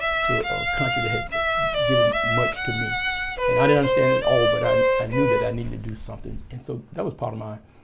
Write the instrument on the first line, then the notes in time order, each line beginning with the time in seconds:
violin
0.00 E5
0.42 F5
1.31 E5
1.74 D5
2.12 E5
2.55 F#5
3.37 B4
3.82 C5
4.21 D5
4.63 C5
5.11 B4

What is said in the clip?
to a country that had given much to me. And I didn't understand it all, but I, I knew that I needed to do something. And so that was part of my